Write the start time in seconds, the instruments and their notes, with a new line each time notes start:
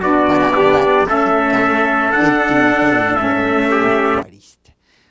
0.00 cello B3, saxophone D4, trumpet F#4 D5
0.54 trumpet D4, saxophone G4
1.06 cello A3, saxophone C#4, trumpet A4 E5
2.12 cello D4, saxophone D4, trumpet F#5
3.15 cello A3, saxophone C#4, trumpet E5
3.70 trumpet G4